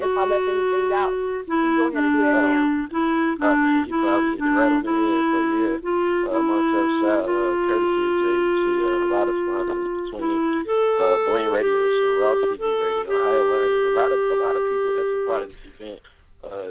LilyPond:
\new Staff \with { instrumentName = "clarinet" } { \time 4/4 \tempo 4 = 124 fis'2. e'4 | d'2 e'4 d'4 | e'4 d'4 e'2 | f'4 e'2 f'4~ |
f'1~ | f'4 e'4 a'2 | g'2 a'4 g'4~ | g'1 | }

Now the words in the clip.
if I left anything out, you can go ahead and do that Oh. now. Oh man, you probably hit it right on the head. But yeah, uh myself shot, uh courtesy of JG, uh, a lot of sponsors between uh Bling Radio, and Raw TV Radio, Higher Learning. A lot of a lot of people that's a part of this event uh